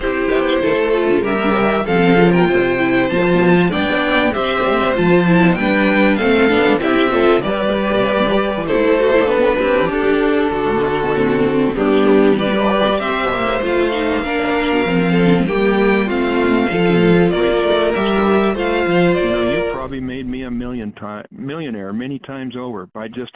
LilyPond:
<<
  \new Staff \with { instrumentName = "violin" } { \time 4/4 \tempo 4 = 97 c''2 e''4 f''8. g''16~ | g''4 a''4 g''4 e''4 | a''4 g''4 f''4 e''4 | d''2 c''4 b'4 |
a'2. g'4 | d''4 e''4 f''2~ | f''4 g''4 f''2 | d''4 e''4 f''4 d''4 | }
  \new Staff \with { instrumentName = "violin" } { \time 4/4 g'4 a'4 ais'4 a'8. ais'16 | c''2 d''4 c''4~ | c''4 b'4 a'4 g'8 a'8 | b'2 a'4. g'8~ |
g'4 fis'2 d'4 | b'4 c''2 ais'4~ | ais'8 a'8 g'4 f'4 a'4 | ais'2 c''4. ais'8 | }
  \new Staff \with { instrumentName = "viola" } { \time 4/4 e'4. f'8 g'4 c'8 f'8~ | f'8 e'8 f'4 d'4 g'4 | f'8 e'8 d'4 c'8 d'8 e'8 f'8 | g'2 e'8 fis'16 e'16 d'4~ |
d'2 c'4 b4 | g'2 f'8 dis'8 d'4 | c'4 ais4 c'4 f'4~ | f'4 g'4 f'2 | }
  \new Staff \with { instrumentName = "cello" } { \time 4/4 c'8 b8 a4 g4 f4 | c4 f4 b4 c'4 | f4 g4 a8 b8 c'4 | g2 a4 b8 c'8 |
d'4 d2 g4~ | g4 c'8 ais8 a4 ais4 | f4 g4 a4 f4 | ais8 a8 g4 a8 f8 ais4 | }
>>